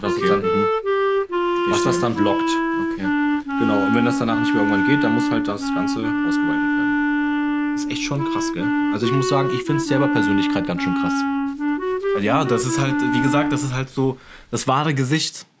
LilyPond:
\new Staff \with { instrumentName = "clarinet" } { \time 4/4 \tempo 4 = 140 f'8 g'8 a'4 g'4 f'4~ | f'4 e'2 d'4 | cis'2 d'2~ | d'4 cis'4 d'2~ |
d'2. e'4 | d'4 fis'4. e'8 d'4~ | d'4 cis'2 d'8 fis'8 | g'8 cis'8 fis'8 e'8 d'2 | }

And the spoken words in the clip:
Was, Okay, das dann, mhm. was das dann blockt. Okay. Genau, und wenn das danach nicht mehr irgendwann geht, dann muss halt das Ganze ausgeweitet werden. Ist echt schon krass, gell? Also ich muss sagen, ich finde es selber persönlich gerade ganz schön krass. Ja, das ist halt, wie gesagt, das ist halt so das wahre Gesicht.